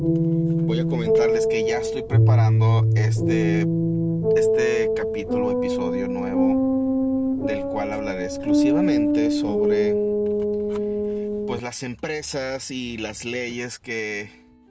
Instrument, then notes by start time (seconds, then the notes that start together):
tuba
0.00 E3
1.04 A3
2.11 A2
3.18 E3
4.22 A3
5.28 B3
6.33 C4
7.40 C#4
8.44 D4
9.47 G#3